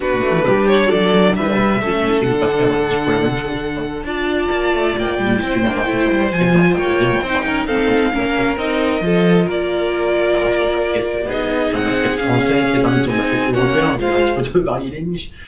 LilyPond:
<<
  \new Staff \with { instrumentName = "violin" } { \time 4/4 \tempo 4 = 133 b'4. cis''8 d''4 e''4~ | e''4 fis''2.~ | fis''4 a''2 g''4~ | g''2 gis''4 g''4~ |
g''4 f''2 dis''4~ | dis''4 d''2.~ | d''4 dis''4 fis''4 f''4~ | f''8 fis''8 gis''4 fis''4 f''4 | }
  \new Staff \with { instrumentName = "violin" } { \time 4/4 fis'4 g'4 a'4 b'4 | a'1~ | a'4 d''2. | c''2. cis''4 |
c''8 ais'8 a'4 ais'2 | a'4 ais'2.~ | ais'4 gis'2.~ | gis'2 cis''4 c''4 | }
  \new Staff \with { instrumentName = "viola" } { \time 4/4 d'1 | cis'4 d'2.~ | d'4 f'2. | e'8 d'8 e'4 f'2 |
dis'4 c'4 cis'4 dis'4 | f'1~ | f'4 dis'2 cis'4~ | cis'4 dis'4 cis'4 f'4 | }
  \new Staff \with { instrumentName = "cello" } { \time 4/4 b8 a8 g4 fis4 g4 | a4 d2.~ | d4 d'4 ais8 a8 ais8 g8 | c'8 ais8 a8 g8 f4 ais4 |
c'8 cis'8 dis'4 ais4 c'4 | f4 ais2.~ | ais4 b4 c'4 cis'4~ | cis'4 c'4 ais4 gis4 | }
>>